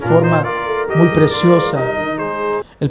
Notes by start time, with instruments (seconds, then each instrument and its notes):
0.00 tuba A#2, trombone D4, horn F4, trumpet A#4
0.22 trombone D#4, trumpet C5
0.43 tuba A#3, trombone F4, horn A#4, trumpet D5
0.65 tuba A3
0.87 tuba G3, trombone G4, trumpet D#5
1.09 tuba G#3
1.29 tuba A#3, trombone F4, trumpet D5
1.52 tuba G#3
1.74 tuba G3, trombone D#4, trumpet D#5
1.97 tuba D#3
2.17 tuba G#3, horn G#4, trumpet C5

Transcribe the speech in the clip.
forma muy preciosa, el